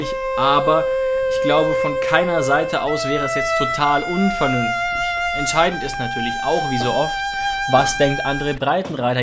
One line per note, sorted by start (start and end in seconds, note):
0.00 2.86 C5
2.86 3.80 E5
3.80 5.70 F5
5.70 8.56 G5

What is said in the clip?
ich. Aber ich glaube, von keiner Seite aus wäre es jetzt total unvernünftig. Entscheidend ist natürlich auch, wie so oft, was denkt André Breitenreiter